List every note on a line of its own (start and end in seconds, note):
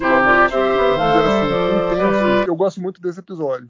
0.00 0.50 C3
0.00 0.22 E4
0.00 0.49 G4
0.00 0.23 C5
0.24 0.49 F4
0.24 0.49 D5
0.49 0.76 C4
0.49 0.98 G4
0.49 1.97 C5
0.49 0.98 E5
0.76 0.98 B3
0.98 1.23 A3
0.98 1.96 A4
0.98 1.20 F5
1.20 1.47 G3
1.20 1.45 E5
1.47 1.96 F3
1.47 2.46 D5
1.99 2.46 G3
1.99 2.20 G4
1.99 2.46 B4
2.20 2.44 F4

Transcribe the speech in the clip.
igualmente, vamos dizer assim, intensos. Eu gosto muito desse episódio.